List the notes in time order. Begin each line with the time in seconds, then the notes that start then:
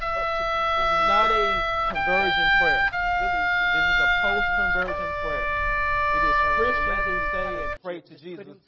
0.00 E5
1.94 G5
2.92 F5
4.87 D5